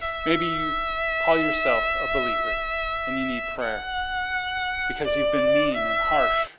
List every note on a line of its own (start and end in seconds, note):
0.00 3.57 E5
3.60 5.03 F#5
5.04 5.74 D5
5.74 6.45 E5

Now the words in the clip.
Maybe you call yourself a believer and you need prayer because you've been mean and harsh